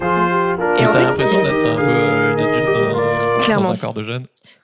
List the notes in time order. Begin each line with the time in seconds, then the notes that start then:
0.00 F3 F4 G#4 C5
0.29 G4
0.57 A#3 D4 F4 A#4
0.86 G#3
1.16 G3 D#4 A#4 D#5
1.46 D#3 G4
1.76 D3 G#4 F5
2.36 D#3 D#5
2.64 G3 G4
2.93 A#3 F4 D5